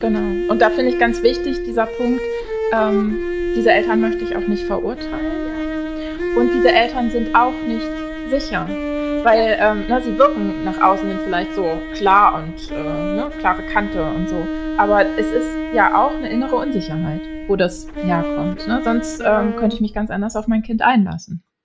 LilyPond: \new Staff \with { instrumentName = "viola" } { \time 4/4 \tempo 4 = 97 f'2. ais'4 | a'8 g'8 f'2. | dis'2 f'4 dis'4~ | dis'2 d'4 dis'4~ |
dis'1~ | dis'8 d'4 dis'2~ dis'8~ | dis'1~ | dis'4 d'4 dis'4 ais4 | }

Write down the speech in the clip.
Genau. Und da finde ich ganz wichtig, dieser Punkt, ähm, diese Eltern möchte ich auch nicht verurteilen. Ja. Und diese Eltern sind auch nicht sicher. Weil ja. ähm, na, ne, sie wirken nach außen hin vielleicht so klar und äh, ne, klare Kante und so. Aber es ist ja auch eine innere Unsicherheit wo das herkommt. Ne? Sonst ähm, könnte ich mich ganz anders auf mein Kind einlassen.